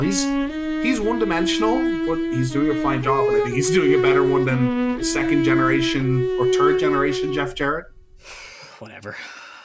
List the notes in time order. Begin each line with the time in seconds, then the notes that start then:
0.00 C#4
0.48 D#4
1.02 E4
2.50 D#4
3.01 G#4
3.51 F#4
4.48 B3
4.99 E4
6.01 F#4